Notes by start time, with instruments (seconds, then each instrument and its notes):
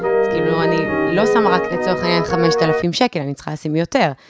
0.00 tuba G3, trombone A#3, horn A#4, trumpet D#5
0.32 tuba F3, horn G#4
0.58 tuba G3, trombone D#4, horn A#4
0.86 tuba D#3, trombone C#4, horn G4
1.13 tuba G#3, trombone B3, horn G#4
1.42 tuba A#3, trombone C#4
1.70 tuba B3, trombone D#4, horn F#4
1.99 trombone E4, horn G#4
2.27 tuba A#3, trombone F#4, horn A#4, trumpet C#5
2.57 trumpet D#5